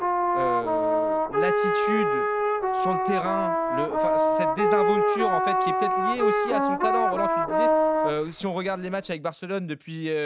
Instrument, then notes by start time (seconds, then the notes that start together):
trombone
0.00 F4
0.64 D#4
1.33 G#4
2.61 F#4
3.24 E4
3.92 D#4
4.57 G#4
5.18 F#4
6.19 G#4
6.50 C#4
6.80 F#4
7.15 E4
7.49 D#4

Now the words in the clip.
euh, l'attitude sur le terrain, le, cette désinvolture en fait qui est peut-être liée aussi à son talent. Roland, tu le disais. si on regarde les matchs avec Barcelone depuis,